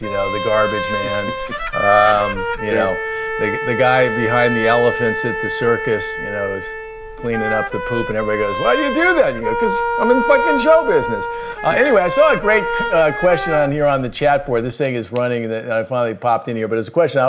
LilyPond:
\new Staff \with { instrumentName = "oboe" } { \time 4/4 \tempo 4 = 140 c''2.~ c''8 d''16 e''16 | d''4 c''8 ais'8 a'2~ | a'1~ | a'1~ |
a'4 g'4 b'4 c''4~ | c''2 ais'2~ | ais'2. gis'4 | c''4 ais'4. gis'8 g'4 | }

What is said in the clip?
You know, the garbage man. um, you sure. know, the the guy behind the elephants at the circus. You know, is cleaning up the poop, and everybody goes, "Why do you do that?" You go, "Because I'm in fucking show business." Uh, anyway, I saw a great uh, question on here on the chat board. This thing is running, and I finally popped in here, but it's a question I